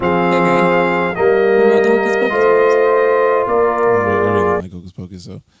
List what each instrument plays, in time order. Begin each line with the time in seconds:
0.00 tuba F3, trombone C4, horn G#4, trumpet F5
1.14 tuba G3, trombone A#3, horn A#4, trumpet D#5
2.29 tuba A3, trombone F4, horn C5
3.46 tuba A#3, horn A#4, trumpet D5
4.04 horn G#4